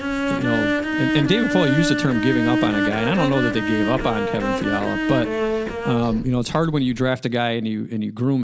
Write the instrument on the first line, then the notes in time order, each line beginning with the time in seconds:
cello
0.00 C#4
0.41 D4
0.83 D#4
1.25 D4
2.11 D#4
2.72 D4
2.94 A#3
3.15 C4
3.33 D4
3.54 D#4
4.00 A#3
4.41 C4
4.62 D4
4.84 D#4
5.24 A3
5.69 A#3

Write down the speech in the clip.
You know, and, and David Poile used the term "giving up" on a guy, and I don't know that they gave up on Kevin Fiala, but um, you know, it's hard when you draft a guy and you and you groom